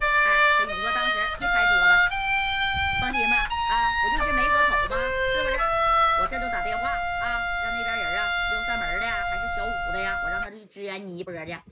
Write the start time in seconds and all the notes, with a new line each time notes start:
0.00 D5
0.67 D#5
1.41 F5
2.10 G5
3.12 G#5
3.50 A#5
4.19 D5
4.90 C5
5.58 E5
6.31 F5